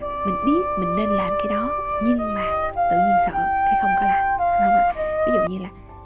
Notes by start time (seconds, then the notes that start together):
0.00 D5
2.17 D#5
2.75 F5
3.32 G5
4.38 F5
4.94 D#5